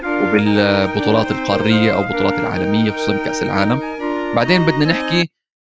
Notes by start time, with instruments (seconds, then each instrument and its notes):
0.00 bassoon D4, clarinet F4, violin A#4, trumpet F5
0.41 clarinet D#4, bassoon D#4, trumpet G5
0.96 bassoon D4
1.23 bassoon C4, violin C5
1.49 bassoon A#3
1.69 bassoon G#3, trumpet F5
2.09 bassoon A#3, clarinet D4, violin A#4
2.51 bassoon D#3, clarinet D#4, trumpet G5
3.56 bassoon D#4
3.80 trumpet G#5
3.98 bassoon D4, clarinet F4, trumpet A#5
4.41 bassoon D#4, clarinet F#4, violin D#5
4.83 bassoon C4, clarinet D#4, trumpet G#5